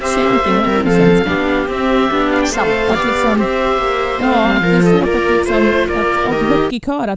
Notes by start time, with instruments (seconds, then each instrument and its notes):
0.00 cello C4, viola G4 C5, oboe E5
0.23 cello A#3
0.44 cello A3, viola C4
0.65 cello G3, viola A#4
0.84 cello F3, viola A4, oboe F5
1.25 cello B3, viola D4 G4
1.67 cello C4, viola C4, oboe E5
2.10 cello B3, viola D4
2.30 oboe F5
2.41 oboe G5
2.49 cello A3, viola A4 C5, oboe F5
2.93 cello B3, viola G4 D5
3.38 cello C4, viola C5, oboe E5
3.77 cello A#3
4.21 cello A3, viola C4, oboe F5
4.43 cello G3
4.60 cello F3, viola F4 A#4
4.82 viola A4, oboe D#5
5.03 cello A#3, viola A#4, oboe D5
5.46 cello A3, viola C5, oboe C5
5.87 cello A#3, viola A#4, oboe D5
6.28 cello D#3, viola G4, oboe D#5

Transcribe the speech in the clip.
Chanting, vad heter det på svenska? Chanta. Att liksom, ja, att det är svårt att liksom, att och hockeyköra